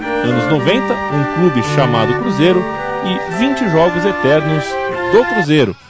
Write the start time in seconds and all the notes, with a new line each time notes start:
0.00 A#3 D4 A#4 G5
0.29 A3 C5 F5
0.54 G3 G4 D5 A#5
1.09 D4 A5
1.63 D3 F#4
2.18 G3 G4 A#5
2.47 A3
2.76 B3
3.30 C4 E5 A5
3.82 D4 F4 D5
4.37 E4 G4 G5
4.69 C5
4.92 F4 A5
5.18 F5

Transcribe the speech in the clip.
Anos 90, um clube chamado Cruzeiro e 20 jogos eternos do Cruzeiro.